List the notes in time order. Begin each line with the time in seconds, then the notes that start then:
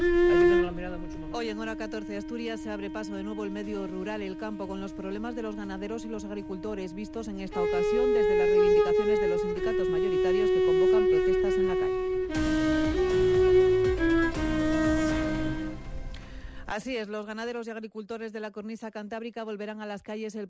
0.00 F4
0.68 D#4
7.52 G#4
9.57 F#4
12.29 D#4
12.94 F#4
13.98 E4
14.36 D#4